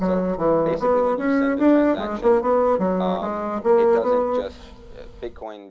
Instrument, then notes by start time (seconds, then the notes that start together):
bassoon
0.00 F#3
0.37 E3
0.79 B3
1.17 C#4
1.58 D4
1.97 G#3
2.22 A#3
2.42 B3
2.78 F#3
3.20 G#3
3.63 A#3
4.01 B3